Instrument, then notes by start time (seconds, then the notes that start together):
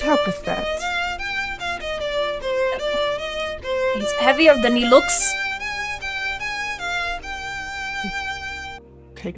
violin
0.00 D5
0.44 D#5
0.79 F5
1.18 G5
1.59 F5
1.80 D#5
2.00 D5
2.41 C5
2.79 D5
3.18 D#5
3.63 C5
4.00 D5
4.39 D#5
4.80 F5
5.19 G5
5.59 G#5
6.01 G5
6.39 G#5
6.78 F5
7.22 G5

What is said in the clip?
help with that? he's heavier than he looks. Pick